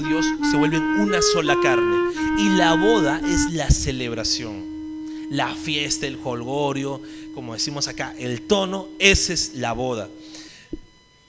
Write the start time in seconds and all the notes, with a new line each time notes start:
0.00 D#4
0.39 D4
0.71 D#4
1.06 G#4
1.44 F4
2.13 D#4
3.19 D4
3.49 D#4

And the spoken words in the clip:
Dios se vuelven una sola carne. Y la boda es la celebración. La fiesta, el holgorio, como decimos acá, el tono, esa es la boda.